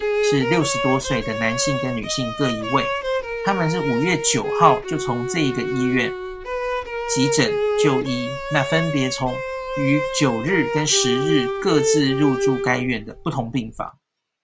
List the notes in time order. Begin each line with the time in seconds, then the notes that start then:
0.00 G#4
0.40 A#4
0.60 C#5
1.03 C5
1.21 C#5
2.03 D#5
2.62 C#5
3.02 C5
3.22 A#4
4.42 G#4
4.83 F#4
6.44 B4
6.85 A#4
7.45 G#4
8.04 C#5
9.26 C5
10.46 A#4
10.90 G4
11.67 A4
12.05 G4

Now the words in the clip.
是六十多岁的男性跟女性各一位，他们是五月九号就从这一个医院急诊就医，那分别从于九日跟十日各自入住该院的不同病房。